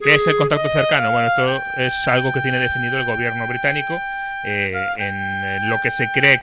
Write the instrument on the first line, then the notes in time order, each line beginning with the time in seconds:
clarinet
0.00 G#4
0.52 D#5
0.96 F5
1.46 G5
4.72 F5
4.97 G5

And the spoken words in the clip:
¿Qué es el contacto cercano? Bueno, esto es algo que tiene definido el gobierno británico eh, en lo que se cree